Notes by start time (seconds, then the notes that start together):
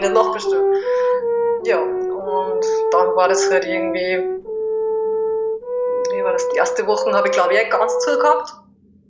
0.00 F#4
0.42 G4
0.82 B4
1.20 A#4
1.60 F#4
2.23 G#4
2.43 A4
3.22 G4
3.62 E4
4.00 F#4
4.44 A4
5.61 B4
6.85 C5
7.68 B4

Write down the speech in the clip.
nicht nachbestellen. Ja, und dann war das halt irgendwie, wie war das, die erste Woche habe ich glaube ich ganz zu gehabt